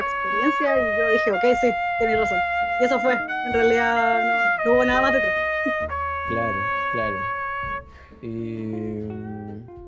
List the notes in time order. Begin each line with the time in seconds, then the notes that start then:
0.00 C#5
0.66 D#5
1.33 F5
3.28 F#5
3.95 F5
4.58 D#5
5.89 C#5